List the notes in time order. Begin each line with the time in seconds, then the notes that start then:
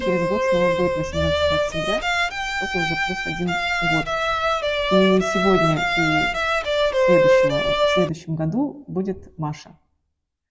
0.00 C5
1.12 D5
1.72 D#5
2.01 F5
2.30 G5
3.47 F5
4.05 E5
4.62 D5
5.19 E5
5.76 F5
6.34 E5
6.65 D5
6.92 C5
7.49 D5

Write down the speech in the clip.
Через год снова будет 18 октября, только уже плюс один год. И сегодня и следующего, в следующем году будет Маша.